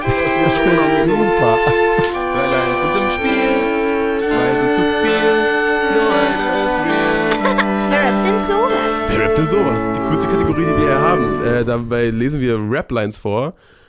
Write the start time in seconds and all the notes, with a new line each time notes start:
0.00 E4 G4 C5 G5
0.55 A#4
1.07 F4 A4 A5
2.13 B3 D5 G5
3.17 C#4 E4 A4
4.21 D4 F#5
5.81 C#4
6.33 B3 B4
6.87 A3
7.39 G3 E5
8.45 A3 A4
9.48 A2 C#4
10.00 G4
10.52 D3 A3 F#4 D5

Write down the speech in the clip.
das wird Das so wird unangenehm. super. Drei Lines sind im Spiel, zwei sind zu viel, nur eine ist real. Wer rappt denn sowas? Wer rappt denn sowas? Die coolste Kategorie, die wir hier haben. Äh, dabei lesen wir Rap-Lines vor